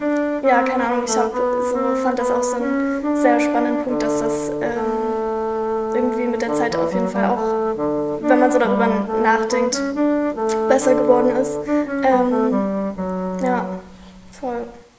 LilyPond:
\new Staff \with { instrumentName = "bassoon" } { \time 4/4 \tempo 4 = 139 d'4 c'4 b8 a8 b4 | c'4 b4 cis'4 d'4~ | d'4 d2 a4~ | a2. d8 e8 |
fis8 g8 a4 d4 d'4 | g4 a4 b8 cis'8 d'4 | a4 d2 d'8 cis'8 | b8 a8 g4 fis2 | }